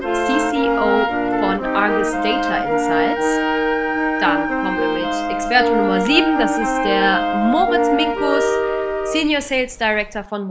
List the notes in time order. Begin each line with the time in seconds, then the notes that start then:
0.00 A3 F4 C5 F5
0.26 D#4
0.52 A#3 C#4 A#4
0.80 C4
1.08 A#2 D4
1.31 A4
1.57 C4 D#4 G4 D#5
1.86 A#3
2.11 G#3 C5 F5
2.64 A#3 D4 A#4
3.15 D#3 D#4 G5
3.94 D#4
4.22 D4
4.47 C4 C5
4.75 A#3
4.99 G#3 F5
5.53 A#3 D4 A#4
6.05 D#4 G5
6.33 D4
6.60 C4 C5
6.84 A#3
7.10 G#3 F5
7.63 A#3 D4 A#4
8.14 D#3 G4
8.20 D#5